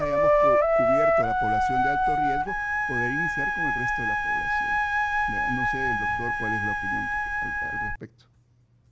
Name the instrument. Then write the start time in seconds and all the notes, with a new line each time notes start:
flute
0.00 D5
0.61 E5
1.22 F#5
2.45 G#5